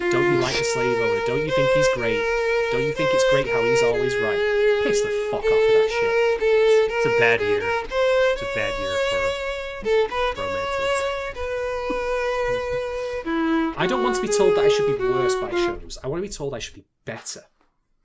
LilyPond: \new Staff \with { instrumentName = "violin" } { \time 4/4 \tempo 4 = 122 f'4 ais'2 c''4 | ais'2 c''4 ais'4 | gis'2. a'4 | ais'4 a'4 ais'4 gis'8 ais'8 |
c''4 cis''2. | a'8 b'8 cis''2 b'4~ | b'2. e'4 | fis'4 gis'4. fis'4 f'8 | }